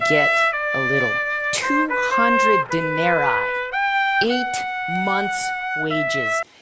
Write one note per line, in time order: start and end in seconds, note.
0.00 0.52 E5
0.52 1.59 D5
1.61 1.88 C5
1.89 2.10 B4
2.10 2.64 C5
2.69 3.71 B4
3.71 4.25 G5
4.29 5.89 F#5
5.89 6.43 E5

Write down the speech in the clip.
get a little. 200 denarii, eight months' wages,